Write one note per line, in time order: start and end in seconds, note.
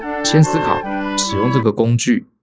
0.00 0.43 D4
0.00 0.23 D4
0.00 0.41 A4
0.00 0.21 F#5
0.22 0.41 E4
0.22 0.42 G5
0.41 0.82 D3
0.41 0.82 F#4
0.41 0.83 C5
0.41 0.82 A5
0.82 1.63 G3
0.82 1.24 D4
0.82 1.25 B4
0.82 1.02 G5
1.03 1.63 B5
1.24 1.63 E4
1.24 1.63 C#5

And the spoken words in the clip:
先思考使用这个工具